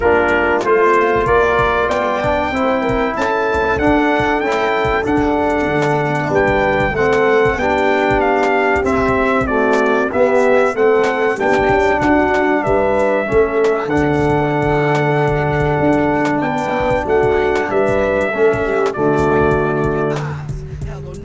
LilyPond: <<
  \new Staff \with { instrumentName = "trumpet" } { \time 4/4 \tempo 4 = 95 ais'4 c''4 d''4 g''4~ | g''4 a''4 fis''4 g''4 | fis''2 g''4 fis''4 | g''4 f''4 e''4 d''4 |
e''4 fis''4 g''4 fis''4 | e''2 fis''2~ | fis''2 g''4 fis''4 | e''2 d''2 | }
  \new Staff \with { instrumentName = "horn" } { \time 4/4 f'2 ais'4 d''4 | c''8 ais'8 a'2.~ | a'2 b'4 a'4 | g'2. fis'4 |
g'4 a'4 g'4 fis'4 | b'4 a'2.~ | a'2 b'4 fis'4 | b'4 a'8 g'8 fis'2 | }
  \new Staff \with { instrumentName = "trombone" } { \time 4/4 d'4 f'2~ f'8 d'8 | e'2 d'4 e'4 | d'2. c'4 | d'2 c'4 a4 |
b4 c'4 d'2~ | d'4 cis'4 d'2~ | d'1~ | d'4 cis'4 a2 | }
  \new Staff \with { instrumentName = "tuba" } { \time 4/4 ais4 a4 ais4 b4 | c'4 cis'4 d'4 cis'4 | d'4 d4 g4 a4 | b2 c'2 |
b4 a4 b8 cis'8 d'4 | g4 a4 d2~ | d4 d'4 b4 a4 | g4 a4 d2 | }
>>